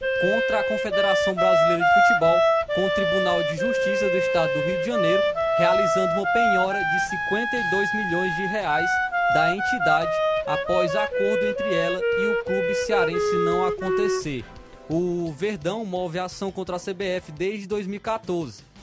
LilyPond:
\new Staff \with { instrumentName = "clarinet" } { \time 4/4 \tempo 4 = 135 c''2 d''4 e''4 | f''4 e''4 d''2 | c''2. d''4 | e''2 f''4 g''4 |
gis''2.~ gis''8 fis''8~ | fis''8 f''4 fis''8 f''8 dis''4 cis''8 | dis''8 cis''8 b'4 cis''4 ais'4 | b'4 ais'8 gis'4. fis'4 | }